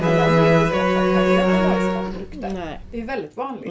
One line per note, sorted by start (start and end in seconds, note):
0.00 0.70 E3
0.00 0.70 G#4
0.00 1.40 B4
0.00 0.72 E5
0.71 2.12 F#3
0.71 2.10 F#4
0.71 2.11 C#5
1.42 2.11 A#4